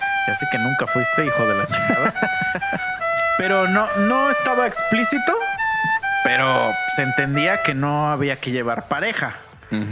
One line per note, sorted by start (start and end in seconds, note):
0.00 0.39 G5
0.39 0.82 F#5
0.86 1.25 E5
1.25 1.68 D5
1.70 2.13 E5
2.14 2.57 F#5
2.60 2.78 G5
2.78 2.99 F#5
3.00 3.42 E5
3.42 3.85 F#5
3.86 4.72 D5
4.75 5.14 E5
5.14 5.35 F#5
5.39 5.58 G5
5.58 6.01 A5
6.02 6.44 G5
6.44 7.30 F#5
7.33 7.76 E5